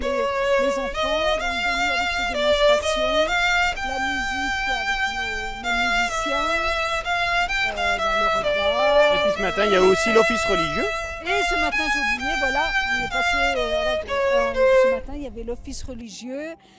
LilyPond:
\new Staff \with { instrumentName = "violin" } { \time 4/4 \tempo 4 = 128 cis''2 dis''4 f''4~ | f''4 d''4 dis''4 f''4 | g''1 | f''4 e''2 f''4 |
g''8 f''8 e''4 d''2 | e''1 | f''4 gis''4 g''2 | f''4 dis''4 cis''4 c''4 | }